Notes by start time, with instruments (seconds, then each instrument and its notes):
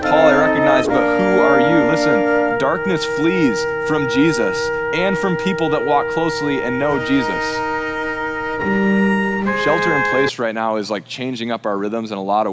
0.00 double bass C4, horn D#4, trumpet A4, clarinet F5
0.44 clarinet D#5
0.87 double bass A#3, horn D4, trumpet A#4, clarinet F5
2.57 double bass D#3, horn D#4, clarinet G5
6.88 double bass D#4
8.57 double bass G3, clarinet A#5
9.45 double bass G#3, trumpet C5, clarinet G#5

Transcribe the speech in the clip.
Paul, I recognize, but who are you? Listen, darkness flees from Jesus and from people that walk closely and know Jesus. Shelter in place right now is like changing up our rhythms in a lot of